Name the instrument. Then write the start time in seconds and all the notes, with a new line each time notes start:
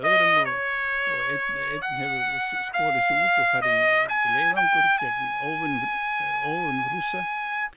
trumpet
0.02 D#5
0.45 C#5
1.81 F#5
2.73 F5
3.61 D#5
4.08 G#5
4.56 G5
4.98 G#5